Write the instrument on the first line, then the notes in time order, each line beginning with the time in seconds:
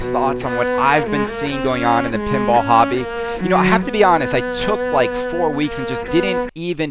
cello
0.00 B2
0.46 B3
0.86 A#3
1.07 G#3
1.28 A#3
1.50 C4
1.70 C#4
2.12 G#3
2.56 C#4
2.96 A#3
3.40 F#3
3.81 B3
5.63 A#3
6.06 B3